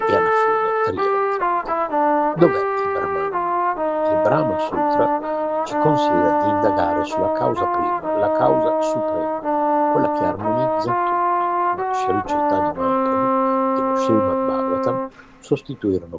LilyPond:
\new Staff \with { instrumentName = "trombone" } { \time 4/4 \tempo 4 = 127 a'2 g'4 f'8 e'8 | d'4 g'2 f'4 | dis'2 d'4 dis'4 | d'2. dis'4 |
f'4 dis'2. | d'2 dis'4 f'4~ | f'4 fis'4 d'4 c'4~ | c'1 | }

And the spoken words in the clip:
e alla fine rientra. Dov'è il Brahman? Il Brahma Sutra ci consiglia di indagare sulla causa prima, la causa suprema, quella che armonizza tutto. Ma Sri Chaitanya Mahaprabhu e lo Srimad Bhagavatam sostituirono